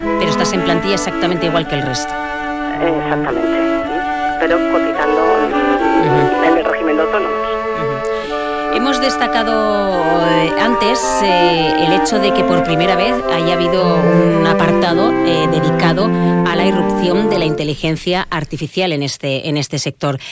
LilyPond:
<<
  \new Staff \with { instrumentName = "flute" } { \time 4/4 \tempo 4 = 109 e''2. fis''4~ | fis''2 e''4 fis''4 | e''4 fis''4 g''4 fis''4 | e''2. fis''4~ |
fis''2 g''8 a''8 ais''4 | a''4 g''4 f''2 | e''4 d''2 c''4~ | c''4 a'4 g'4 f'4 | }
  \new Staff \with { instrumentName = "saxophone" } { \time 4/4 b'4 a'2.~ | a'1~ | a'4 cis''4 d''8 a'4 b'8 | cis''2. d''4~ |
d''2 ais'8 c''8 d''4 | dis''8 f''8 ais'4 c''4 d''4 | c''2 b'4 g'4~ | g'4 f'4 d'2 | }
  \new Staff \with { instrumentName = "viola" } { \time 4/4 e'8 b8 cis'8 d'8 e'8 cis'8 d'4~ | d'2 e'4 d'4 | e'4 a'4 d'8 e'8 fis'8 g'8 | a'1~ |
a'2 g'2~ | g'8 f'8 dis'8 d'8 c'4 g'4~ | g'4 a'4 g'8 f'8 e'4 | c'2 ais4 a4 | }
  \new Staff \with { instrumentName = "cello" } { \time 4/4 gis4 a8 b8 cis'8 a8 d'4~ | d'4 d4 cis'4 d'4 | cis'4 b8 a8 b8 cis'8 d'4 | a2. d'4~ |
d'2 dis'4 d'8 ais8 | c'8 d'8 dis'4 a4 b4 | c'4 f4 g4 c4 | e4 f4 g4 d4 | }
>>